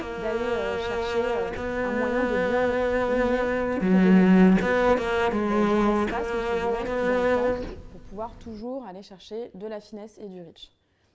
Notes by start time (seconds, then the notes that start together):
0.00 A#3
1.56 B3
3.80 F#3
4.61 B3
4.97 A#3
5.31 G#3
6.10 A#3
6.86 B3